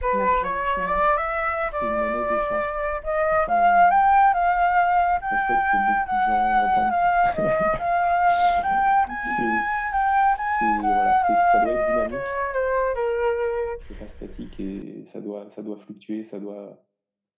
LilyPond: \new Staff \with { instrumentName = "flute" } { \time 4/4 \tempo 4 = 139 b'4 cis''4 d''8. e''4~ e''16 | d''2. dis''4 | f''4 g''4 f''2 | g''2 fis''2 |
f''4 dis''4 f''2 | g''4 gis''2 g''4 | gis''4 fis''4 f''4 dis''4 | cis''4 c''4 ais'2 | }